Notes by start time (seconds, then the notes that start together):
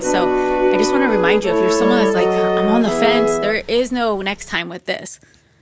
0.00 B2 D4 F#4 B4
0.71 B3
1.08 G#4
1.43 A3 E4 A4 C#5
1.79 G3
2.12 F#3 F#4 D#5
2.81 E3 B3 G#4 E5